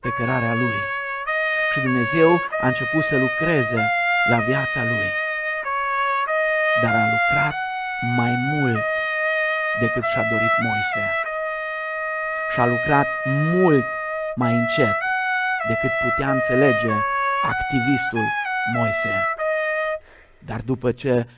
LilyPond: \new Staff \with { instrumentName = "trumpet" } { \time 4/4 \tempo 4 = 96 cis''2 dis''4 cis''4 | dis''2 f''4 dis''4~ | dis''4 cis''4 dis''4 f''4 | fis''2 dis''2 |
e''4 fis''8 e''8 dis''2~ | dis''2. e''4 | fis''4 e''4 dis''4 cis''4 | fis''4 gis''8 fis''8 e''4 dis''4 | }